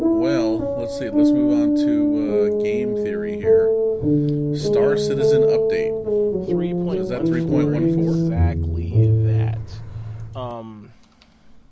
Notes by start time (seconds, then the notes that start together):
0.00 E4
0.58 C#4
1.12 D4
2.27 G#3
3.42 A3
4.01 D3
4.63 G#3
5.18 A3
6.04 G#3
6.32 F#3
6.48 F3
6.89 F#3
7.19 E3
7.48 D3
7.76 E3
8.34 E2
8.93 A2